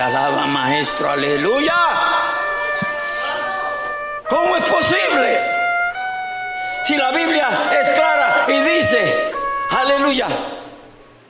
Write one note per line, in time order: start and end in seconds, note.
0.00 0.85 A5
0.86 4.24 D5
4.25 5.08 D#5
5.08 5.93 F5
5.93 7.62 F#5
7.65 8.47 F5
8.47 9.31 D#5
9.32 10.17 C#5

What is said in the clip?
alaba, maestro, aleluya. ¿Cómo es posible? Si la Biblia es clara y dice, aleluya,